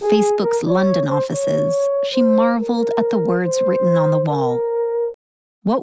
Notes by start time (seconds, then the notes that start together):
0.01 G#4
0.42 A#4
0.66 C#5
1.08 C5
1.31 C#5
2.12 C5
2.58 A#4
3.42 C5
4.28 A#4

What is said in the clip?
Facebook's London offices, she marveled at the words written on the wall. What